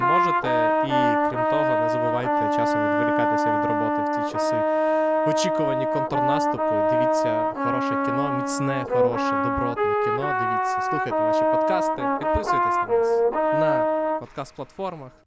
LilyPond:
\new Staff \with { instrumentName = "trombone" } { \time 4/4 \tempo 4 = 135 f'4 dis'4 d'4 dis'4~ | dis'4 d'2.~ | d'4.~ d'16 dis'2~ dis'16~ | dis'4.~ dis'16 d'4 dis'4~ dis'16~ |
dis'4 cis'2. | b8 cis'4. gis'4 fis'4~ | fis'4 dis'2 cis'8 dis'8 | f'4 ais4 dis'2 | }